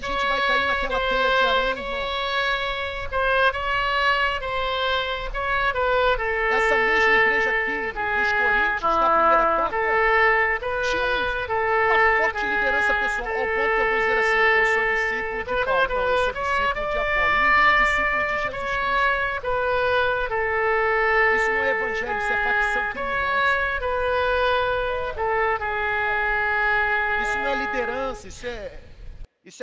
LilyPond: \new Staff \with { instrumentName = "oboe" } { \time 4/4 \tempo 4 = 68 cis''4 c''4 cis''4. c''8 | cis''4 c''4 cis''8 b'8 a'4~ | a'4 gis'4 e'4 a'4 | b'4 a'4 gis'4 a'4~ |
a'4. b'16 c''16 b'8 cis''8 d''4~ | d''4 cis''4 b'4 a'4~ | a'4 gis'4 cis''4 b'4~ | b'8 a'8 gis'2. | }